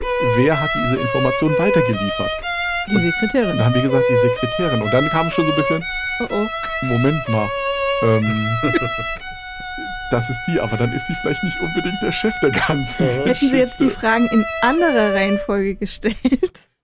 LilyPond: \new Staff \with { instrumentName = "violin" } { \time 4/4 \tempo 4 = 124 b'4 e''4 cis''4 b'4 | dis''4 f''4 fis''4 dis''4 | b'4 dis''4 e''4 cis''4 | fis''4 e''2 cis''4~ |
cis''4 e''2 fis''4~ | fis''1~ | fis''1~ | fis''4 e''4. d''4. | }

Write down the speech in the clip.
wer hat diese Information weitergeliefert? Die Und Sekretärin. dann haben wir gesagt, die Sekretärin. Und dann kam schon so ein bisschen, Oh oh. Moment mal, ähm, das ist die, aber dann ist die vielleicht nicht unbedingt der Chef der ganzen. Hätten Sie jetzt die Geschichte. Fragen in anderer Reihenfolge gestellt,